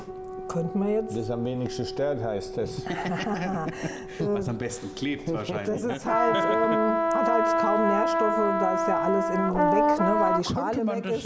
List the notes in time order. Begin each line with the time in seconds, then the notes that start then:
0.00 F#4
6.06 E4
9.56 D4
9.98 E4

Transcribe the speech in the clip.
Könnten wir jetzt Das am wenigsten stört, heißt das. Was am besten klebt wahrscheinlich. Das ne? ist halt, ähm, hat halt kaum Nährstoffe, da ist ja alles in weg, ne, weil die Schale Könnte man weg das ist.